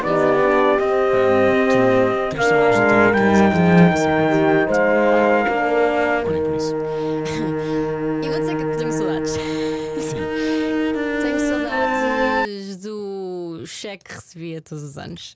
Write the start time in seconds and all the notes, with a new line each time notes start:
0.00 B3 D#4 G4 D5
0.42 D4
0.79 C4 D#5
2.36 A#3 D4 A#4 F5
2.74 G#3
3.13 G3 D#4 G5
3.52 F3 G#4
3.91 D#3 A#4
4.29 G4
4.66 G#3 C5 F5
5.47 A#3 D4 A#4
6.25 D#3 D#4 G5
10.17 D#4
10.94 D4
11.68 C4 C5 A5